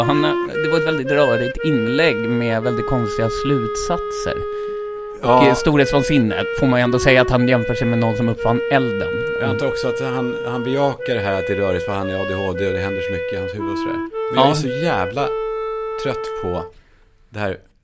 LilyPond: \new Staff \with { instrumentName = "clarinet" } { \time 4/4 \tempo 4 = 115 f'4 ais'4 c''4 ais'4~ | ais'4 gis'2.~ | gis'2 ais'4 b'4 | ais'4 fis'4 b'2 |
ais'1~ | ais'4 b'2 cis''4 | b'2 e'4 a'4 | b'4 a'2. | }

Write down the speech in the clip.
Han, det var ett väldigt rörigt inlägg med väldigt konstiga slutsatser. Och Ja. ja. storhetsvansinne får man ju ändå säga att han jämför sig med någon som uppfann elden. Jag antar också att han, han bejakar det här att det är rörigt för han är ADHD och det händer så mycket i hans huvud och sådär. Men jag Ja. är så jävla trött på det här